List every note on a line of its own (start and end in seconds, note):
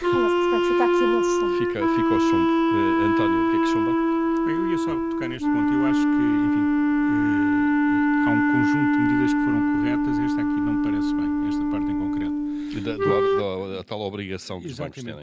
0.01 1.77 F4
1.77 5.35 E4
5.39 12.97 D4
12.97 13.42 G4